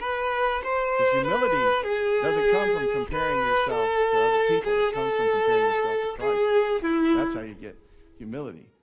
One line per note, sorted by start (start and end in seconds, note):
0.00 0.62 B4
0.64 1.23 C5
1.23 1.83 B4
1.83 3.06 G#4
3.12 3.69 B4
3.69 4.62 A4
4.64 4.93 G#4
4.93 6.16 A4
6.20 6.82 G#4
6.82 7.44 E4